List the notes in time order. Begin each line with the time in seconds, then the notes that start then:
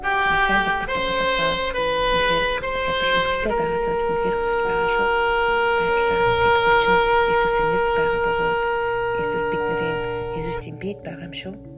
0.03 G4
0.87 C5
1.74 B4
2.62 C5
3.49 A#4